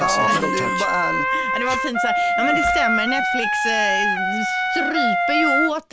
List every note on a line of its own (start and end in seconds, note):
0.00 0.38 C#5
0.41 1.93 C5
1.94 3.06 F5
3.06 3.42 F#5
3.42 4.16 G#5
4.16 4.92 F#5
4.93 5.69 F5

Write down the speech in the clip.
Hasse. Ja, stort tack. bara. Ja, det var fint så här. Ja men det stämmer, Netflix eh, stryper ju åt